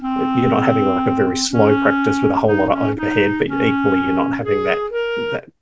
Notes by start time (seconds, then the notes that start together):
0.00 C4
1.50 C#4
2.45 D#4
2.70 C#4
2.95 D#4
3.46 C#4
4.42 G#4
4.90 A#4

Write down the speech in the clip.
you're not having like a very slow practice with a whole lot of overhead but equally you're not having that that